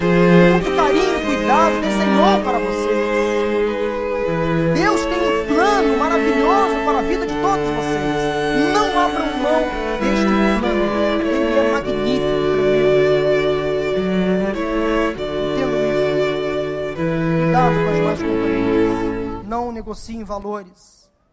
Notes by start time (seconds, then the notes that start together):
0.00 F3 F4 G#4 C5
0.59 C4 D#4 G4 D#5
0.90 A#3
1.21 G#3 C5
1.82 G3 A#4 D5
2.40 G#3 G#4 C5
3.66 B4
4.25 E3 E4
4.84 A3 A4 C#5
5.45 C#4 E5
7.25 D3 D4 F#5
8.79 D4
9.10 C#4
9.36 B3 B4
9.73 A3
9.99 G3 E4 E5
10.59 G#3 F4 D5
10.93 E4
11.22 A3 A4 C#5
11.80 D3 F#4 D5
13.96 F#3
14.41 G3
14.53 A3 E4 C#5
15.14 D3 F#4 D5
16.95 E3 E4 B4
17.58 G#4
17.89 D4
18.17 A2 C#4 E4 A4